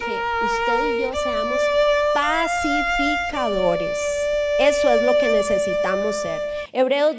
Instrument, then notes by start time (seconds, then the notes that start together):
violin
0.00 A#4
1.13 D5
2.21 F5
3.34 D5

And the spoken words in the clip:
que usted y yo seamos pacificadores. Eso es lo que necesitamos ser. Hebreos